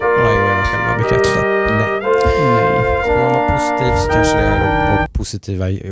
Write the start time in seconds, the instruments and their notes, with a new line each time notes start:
0.00 tuba A#3, trombone F4, horn A#4, trumpet D5
0.99 tuba G3, trombone G4, trumpet D#5
2.00 tuba A3, trombone F4, horn C5, trumpet F5
3.03 tuba A#3, trombone D4, horn A#4
4.07 tuba D#3, trombone D#4, trumpet G5
4.62 trombone D4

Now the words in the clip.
Ja. Bioware har själva bekräftat att nej. Nej. Ska man vara positiv så kanske det har positiva